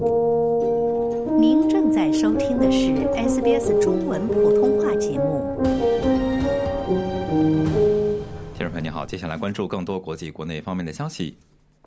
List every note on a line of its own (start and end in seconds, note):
0.00 1.25 A#3
1.25 2.32 D#4
2.34 2.56 C#4
2.56 2.99 C4
3.01 3.22 C#4
3.22 3.42 C4
3.42 3.64 A#3
3.64 3.83 G#3
3.83 4.26 F#3
4.27 5.13 G#3
5.14 5.57 C#4
5.58 5.79 C4
5.80 6.01 A#3
6.02 6.42 C4
6.42 6.85 C#4
6.87 7.27 F#3
7.27 7.70 D#3
7.72 8.15 G#3